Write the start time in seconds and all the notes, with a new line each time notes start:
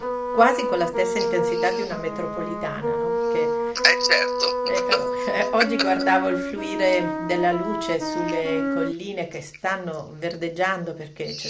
0.00 B3
0.92 A#3
1.90 G#3
2.80 A#3
3.75 B3
5.60 C#4
6.55 D#4
7.50 E4
7.99 D#4
8.43 C#4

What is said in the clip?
quasi con la stessa intensità di una metropolitana, no? Perché eh certo. Eh, eh, oggi guardavo il fluire della luce sulle colline che stanno verdeggiando perché c'è